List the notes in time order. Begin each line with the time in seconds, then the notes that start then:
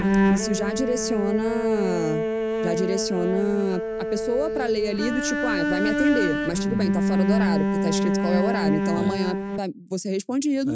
0.00 G3
0.38 A3
4.98 D4
6.53 G3